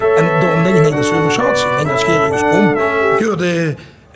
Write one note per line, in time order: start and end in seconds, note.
0.00 0.22 A3
0.00 0.91 A4
0.00 0.94 C#5
0.00 0.91 E5
0.22 0.45 B3
0.45 0.68 C#4
0.70 0.90 A3
0.90 1.37 D4
0.90 1.84 F#4
0.90 1.38 A4
0.90 1.37 F#5
1.38 1.84 B3
1.38 1.84 B4
1.38 1.85 D5
1.84 2.30 C#4
1.84 2.29 E4
1.84 3.00 A4
1.84 2.31 E5
2.29 2.76 D4
2.29 2.77 D4
2.29 2.75 F#5
2.75 3.22 A3
2.75 3.22 C#4
2.75 3.21 E5
3.00 3.22 G4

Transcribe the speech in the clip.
En daarom denk ik niet dat ze overschat zien. Ik denk dat Scherhuis komt. Ik hoorde